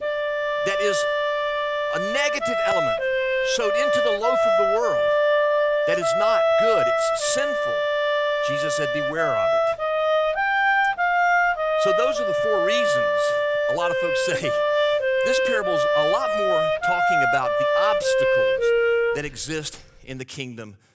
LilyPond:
\new Staff \with { instrumentName = "clarinet" } { \time 4/4 \tempo 4 = 100 d''1 | e''4 c''4 d''4 e''4 | d''2 e''2 | d''2.~ d''16 e''8.~ |
e''16 dis''4 g''4 f''4 dis''8.~ | dis''16 d''2~ d''8. c''4 | d''4 c''4 d''4 dis''4 | f''4 d''4 c''4 ais'4 | }